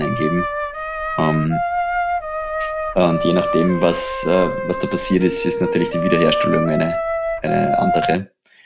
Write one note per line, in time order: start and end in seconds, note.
0.00 0.72 D5
0.72 1.46 D#5
1.49 2.20 F5
2.20 2.94 D#5
2.99 3.68 D5
3.68 5.16 C5
5.19 5.91 A#4
5.91 6.65 D5
6.65 7.39 E5
7.44 8.15 F5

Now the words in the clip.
eingeben. Ähm, und je nachdem, was, äh, was da passiert ist, ist natürlich die Wiederherstellung eine, eine andere.